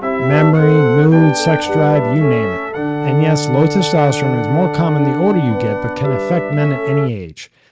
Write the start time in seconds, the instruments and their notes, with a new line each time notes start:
0.00 tuba C4, trombone E4, horn G4, trumpet E5
0.29 tuba B3, trombone D4
0.54 tuba A3, trombone C4, horn A4, trumpet F#5
1.09 tuba B3, trombone D4, horn G4, trumpet G5
1.36 horn A4
1.63 tuba G3, horn B4, trumpet F#5
1.93 trumpet E5
2.17 tuba A3, trombone C#4, horn A4
2.73 tuba D3, trombone D4, trumpet F#5
4.93 tuba D4
5.47 tuba B3, horn B4
6.01 tuba G3, trumpet E5
6.55 tuba A3, trombone C#4, horn A4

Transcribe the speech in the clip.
memory, mood, sex drive, you name it. And yes, low testosterone is more common the older you get, but can affect men at any age.